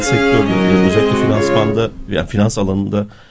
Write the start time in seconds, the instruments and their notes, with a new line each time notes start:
0.00 cello C#4, viola C#4, violin G#4 F5
0.45 cello F#3, violin A#4 D#5
0.90 cello G#3, viola C4, violin G#4
1.11 violin F#4
1.34 cello C#3, viola G#3, violin F4 C#5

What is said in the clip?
sektör e, özellikle finansmanda yani finans alanında